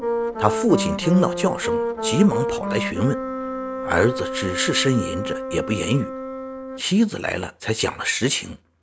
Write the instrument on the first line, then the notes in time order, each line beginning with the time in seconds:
bassoon
0.00 A#3
0.33 A3
0.67 G3
1.00 F3
1.62 A#3
1.96 A3
2.28 A#3
2.60 G3
2.93 C4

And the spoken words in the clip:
他父亲听到叫声，急忙跑来询问。儿子只是呻吟着，也不言语。妻子来了，才讲了实情，